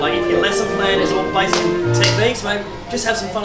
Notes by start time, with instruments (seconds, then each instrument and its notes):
0.00 tuba A#3, horn D4, viola F4, trumpet D5
0.24 tuba A3, horn C4
0.45 tuba G3, horn A#3, viola G4
0.68 tuba F3
0.93 tuba D#3, trumpet C5
1.36 tuba F3, horn A3, viola F4
1.81 tuba A#2, horn D4, trumpet A#4